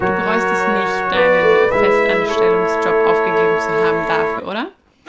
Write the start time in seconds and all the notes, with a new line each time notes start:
0.00 F#3 F#4 A#4 C#5
1.13 B3 B4 D5
1.41 A3
1.71 G#3 E4 E5
2.27 A3 A4 C#5